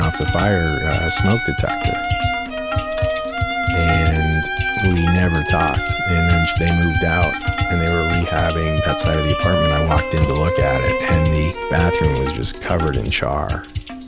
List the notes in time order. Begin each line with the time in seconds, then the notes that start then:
0.00 F#5
1.66 F5
2.50 D#5
3.32 F5
4.12 G5
4.95 G#5
5.76 F5
6.58 G5
7.41 F5
8.23 D#5
9.04 D5
9.88 C5
11.53 A#4